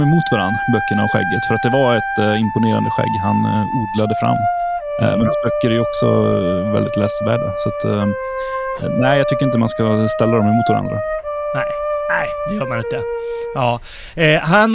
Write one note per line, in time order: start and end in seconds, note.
0.00 2.40 G5
2.40 4.00 A5
4.01 4.79 F5
4.79 7.99 D5
7.99 8.79 C5
8.80 9.60 D5
9.61 10.39 D#5
10.39 10.79 F5
10.81 11.21 D#5
11.22 12.61 D5
12.61 12.81 C5
12.81 13.61 A#4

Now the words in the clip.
emot varandra, böckerna och skägget. För att det var ett eh, imponerande skägg han odlade fram. Mm. Men böcker är ju också väldigt läsvärda. Så att, nej, jag tycker inte man ska ställa dem emot varandra. Nej, nej, det gör man inte. Ja, eh, han